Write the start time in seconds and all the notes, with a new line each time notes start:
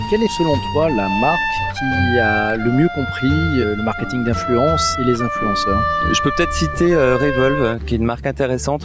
0.00 A#5
0.87 A5
1.75 G5
2.58 F5
4.32 E5
5.18 D5
6.89 C5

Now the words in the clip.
Quelle est selon toi la marque qui a le mieux compris euh, le marketing d'influence et les influenceurs? Je peux peut-être citer euh, Revolve, qui est une marque intéressante.